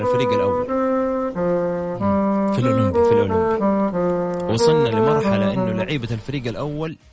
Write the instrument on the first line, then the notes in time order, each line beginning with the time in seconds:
bassoon
0.00 B3
0.67 C4
1.34 F3
1.98 G3
2.60 C4
2.92 A#3
3.28 A3
3.59 G3
3.91 F3
4.57 A#3
4.90 A3
5.22 G3
5.54 F#3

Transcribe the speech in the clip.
الفريق الأول. في الأولمبي. في الأولمبي. وصلنا لمرحلة إنه لعيبة الفريق الأول